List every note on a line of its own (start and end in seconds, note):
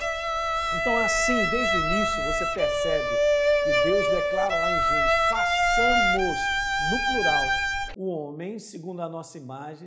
0.00 2.57 E5
2.58 4.49 D5
4.49 5.35 E5
5.35 6.18 F5
6.18 7.90 G5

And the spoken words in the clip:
Então, assim, desde o início, você percebe que Deus declara lá em Gênesis: façamos, no plural, o homem segundo a nossa imagem,